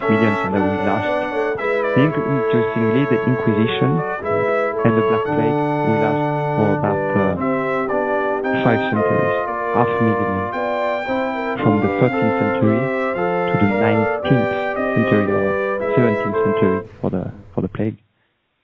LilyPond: <<
  \new Staff \with { instrumentName = "trumpet" } { \time 4/4 \tempo 4 = 114 e''4 fis''2 e''8 d''8 | cis''2.~ cis''8 d''8 | e''4 cis''4 fis''2~ | fis''4 d''4 e''4 d''4 |
g''4 dis''4 d''2 | g''2 f''2 | e''4 f''2 g''4 | dis''4 d''4 e''4 c''4 | }
  \new Staff \with { instrumentName = "horn" } { \time 4/4 a'2 d''8 cis''8 b'4 | a'1 | b'4 a'2.~ | a'4 b'4 g'2~ |
g'4 c''4 ais'2 | d''4 c''8 ais'8 a'8 b'8 c''4~ | c''2 d''2~ | d''8 c''8 b'2 a'4 | }
  \new Staff \with { instrumentName = "trombone" } { \time 4/4 cis'4 d'2 e'4~ | e'2. fis'4 | e'2 d'2~ | d'2 c'4 d'4 |
dis'4 f'2.~ | f'4 e'4 f'8 g'8 a'4 | g'4 a'4 ais'8 a'8 g'4~ | g'2 e'2 | }
  \new Staff \with { instrumentName = "tuba" } { \time 4/4 a4 d'8 cis'8 b8 a8 gis4 | a2~ a8 gis8 fis4 | gis4 a4 d2~ | d4 g4 c'4 b4 |
c'4 a4 ais2 | b4 c'4 d'4 c'4~ | c'4 f4 ais4 b4 | c'4 g4 gis4 a4 | }
>>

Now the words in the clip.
millions, and that will last. The, inc- interestingly, the Inquisition Yeah. and the Black Plague will last for about uh, five centuries, half a millennium, from the 13th century to the 19th century or 17th century for the for the plague.